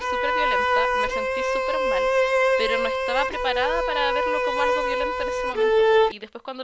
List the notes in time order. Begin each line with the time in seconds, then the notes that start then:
0.00 B4
1.08 C5
3.32 B4
5.55 A4